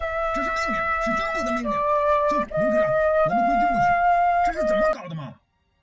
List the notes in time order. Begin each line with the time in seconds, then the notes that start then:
0.00 E5
1.63 D5
2.50 D#5
3.29 F5
4.54 D#5